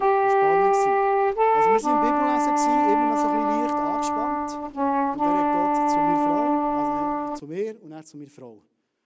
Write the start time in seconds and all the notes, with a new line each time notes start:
0.00 G4
1.35 A4
1.80 D4
4.71 C#4
5.15 D4